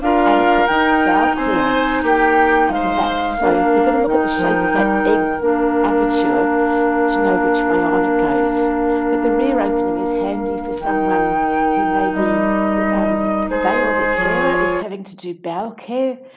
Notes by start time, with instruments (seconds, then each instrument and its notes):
0.00 bassoon D4, clarinet F4, oboe A#4, flute F5
0.67 clarinet D#4, bassoon D#4, flute G5
1.35 bassoon C4, oboe C5, flute G#5
2.02 bassoon A#3, oboe G4, flute G5
2.69 bassoon G#3, oboe C5, flute F5
3.37 bassoon A#3, clarinet D4, oboe A#4
4.04 bassoon D#3, clarinet D#4, flute G5
4.37 bassoon F3
4.73 bassoon G3
5.03 bassoon D#3
5.39 bassoon A#3, clarinet D4, flute F5
10.79 bassoon D#3, clarinet D#4, flute G5
12.14 bassoon G3, flute D#5
13.48 bassoon G#3, oboe G#4, flute C5
14.15 bassoon F3, clarinet F4, flute C#5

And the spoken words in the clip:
adequate bowel clearance at the back. So you've got to look at the shape of that egg aperture to know which way on it goes. But the rear opening is handy for someone who maybe um, they or their carer is having to do bowel care.